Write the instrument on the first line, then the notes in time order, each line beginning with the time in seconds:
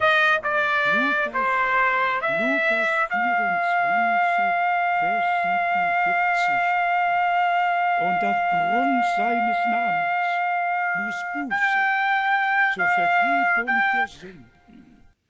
trumpet
0.00 D#5
0.43 D5
1.33 C5
2.21 E5
3.09 F5
11.50 G5
12.78 F5
13.66 G5